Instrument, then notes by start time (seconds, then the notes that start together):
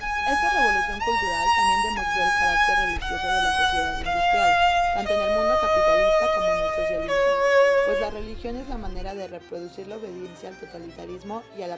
violin
0.00 G#5
0.99 A#5
1.96 G#5
3.01 F#5
4.05 F5
5.05 D#5
7.08 C#5